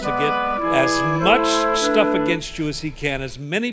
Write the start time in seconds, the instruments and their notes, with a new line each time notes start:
0.00 bassoon G#3, clarinet B3, oboe B4, flute D5
0.58 bassoon E3, clarinet E4, oboe G#4
1.19 bassoon A3, oboe E4, flute C5
1.81 clarinet D4, flute B4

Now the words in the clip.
to get as much stuff against you as he can, as many